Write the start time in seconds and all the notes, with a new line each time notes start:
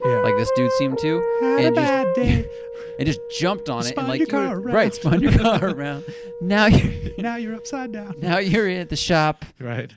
0.00 B4
0.45 C5
0.92 A#4
1.84 C5
2.28 A#4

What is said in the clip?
Yeah. like this dude seemed to. Had a just- bad day. and just jumped on it Spun and like your you were- around. right, spun your car around. Now you're now you're upside down. now you're at the shop Right.